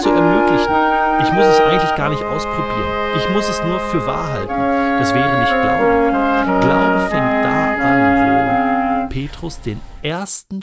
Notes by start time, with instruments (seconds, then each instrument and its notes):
0.00 bassoon D4, clarinet F4, oboe A#4, flute G#5
0.67 bassoon D#4, clarinet D#4, flute G5
1.31 bassoon D#3, clarinet A#4, oboe D#5
1.97 bassoon G#3, clarinet G#4, oboe C5, flute D#5
4.47 bassoon C#4, oboe C#5, flute F5
5.48 bassoon C4
5.77 bassoon A#3, clarinet C#4
6.11 bassoon G#3, oboe C5
6.45 bassoon F#3, oboe A#4, flute D#5
7.10 bassoon G#3, clarinet C4, oboe G#4
7.75 bassoon C#3, clarinet C#4, flute F5
8.44 clarinet C4